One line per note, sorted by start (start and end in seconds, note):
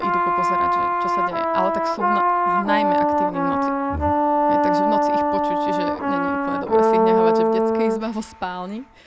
0.00 1.31 F4
1.31 1.98 E4
2.00 2.65 F4
2.65 3.32 D4
3.32 3.98 C#4
3.99 5.99 D4
6.00 6.66 C#4
6.68 8.01 A3